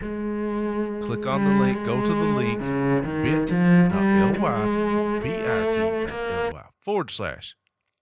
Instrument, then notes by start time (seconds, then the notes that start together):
cello
0.01 G#3
1.30 G3
1.74 G#3
2.60 C#3
3.04 D#3
3.50 F3
3.90 G3
4.36 G#3
5.21 A3
6.09 A#3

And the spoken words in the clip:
Click on the link, go to the link bit.ly, bit.ly forward slash